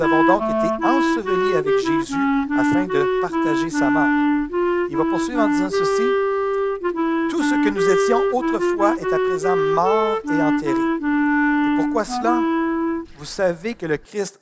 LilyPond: \new Staff \with { instrumentName = "clarinet" } { \time 4/4 \tempo 4 = 147 e'4 a4 e'4 fis'4 | g'8 e'8 cis'4 d'4 fis'4 | e'4 d'2 f'4 | e'4 d'4 g'2~ |
g'8. f'16 e'4 d'4 g'4~ | g'8 e'8 f'8 e'8 fis'4 g'4 | a'4 d'4 e'4 d'4~ | d'4. b8 e'2 | }